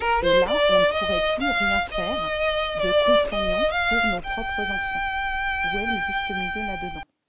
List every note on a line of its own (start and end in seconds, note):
0.00 0.23 A#4
0.23 0.46 C5
0.47 0.91 D5
0.91 1.38 D#5
1.40 1.87 F5
1.91 2.79 D#5
2.79 3.26 D5
3.31 3.71 D#5
3.71 4.18 F5
4.23 7.03 G5